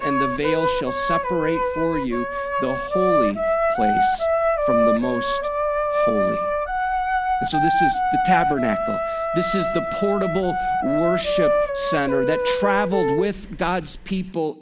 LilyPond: \new Staff \with { instrumentName = "flute" } { \time 4/4 \tempo 4 = 144 cis''4 b'4 cis''4 b'4~ | b'4 cis''2 d''4 | e''4 fis''4 e''4 d''4 | cis''4 d''2. |
fis''2 g''4 fis''4~ | fis''8 e''2.~ e''8~ | e''4 fis''4 e''4 d''4 | cis''4 b'2 a'4 | }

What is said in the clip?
And the veil shall separate for you the holy place from the most holy. And so, this is the tabernacle. This is the portable worship center that traveled with God's people